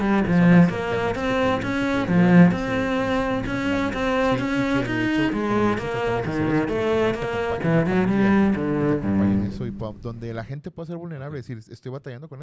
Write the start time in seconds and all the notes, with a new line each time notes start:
0.00 G3
0.27 F3
0.69 A#3
1.15 C4
1.62 C#4
2.07 F3
2.51 C4
3.46 C#4
3.93 C4
4.38 C#4
4.85 D#4
5.32 G#3
5.77 A#3
6.25 D#3
6.68 A3
7.14 A#3
7.63 E3
7.86 F#3
8.08 G3
8.55 D3
9.01 G2